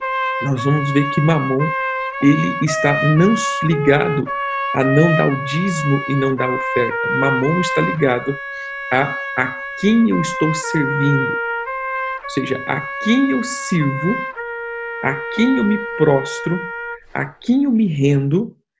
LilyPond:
\new Staff \with { instrumentName = "trumpet" } { \time 4/4 \tempo 4 = 113 c''4 cis''2 c''4 | cis''4 dis''4 cis''4 gis'4 | cis''4 dis''4 cis''2 | c''4 ais'4 c''4 cis''4~ |
cis''2. c''4 | ais'2 c''4 cis''4~ | cis''2 c''4 ais'4~ | ais'1 | }